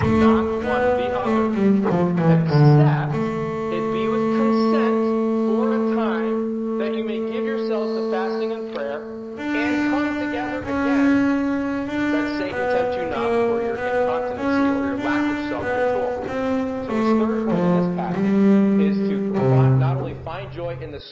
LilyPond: \new Staff \with { instrumentName = "double bass" } { \time 4/4 \tempo 4 = 96 a4 b4 a8 g8 f8 e8 | d4 a2.~ | a1~ | a2. d'4~ |
d'4 cis'2 d'4 | b4 ais4 b4 cis'4 | d'4 b4 c'4 a4 | f4 g2 c4 | }